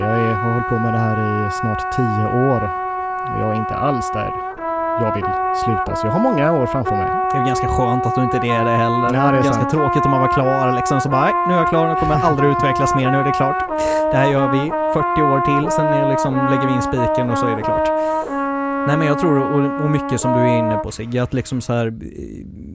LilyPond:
\new Staff \with { instrumentName = "trombone" } { \time 4/4 \tempo 4 = 92 fis'1~ | fis'2. e'4 | fis'4 e'4. fis'4.~ | fis'4 f'4 cis'4 f'4 |
fis'4 f'4 fis'4 f'4 | fis'4 dis'4 cis'8 dis'8 f'4 | dis'4 cis'4 dis'8 cis'8 dis'4 | cis'2. dis'4 | }